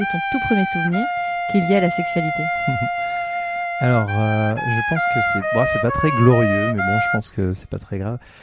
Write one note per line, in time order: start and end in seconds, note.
0.00 0.90 G5
0.92 4.07 F5
4.07 4.52 G5
4.55 4.95 G#5
4.95 5.41 F5
5.41 5.86 D#5
5.87 6.29 C#5
6.29 6.74 D#5
6.77 7.22 F5